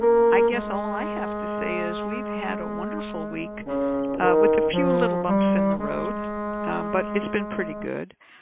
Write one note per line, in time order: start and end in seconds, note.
0.00 0.51 A#3
0.51 3.65 G#3
3.65 4.17 C#3
4.20 4.72 D#3
4.72 5.24 F3
5.27 5.77 G3
5.77 7.88 G#3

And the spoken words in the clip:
I guess all I have to say is we've had a wonderful week uh with a few little bumps in the road, um, but it's been pretty good.